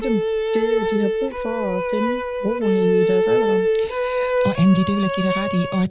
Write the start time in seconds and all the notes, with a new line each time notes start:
0.00 A4
1.31 B4
2.60 A4
3.90 B4
4.54 C#5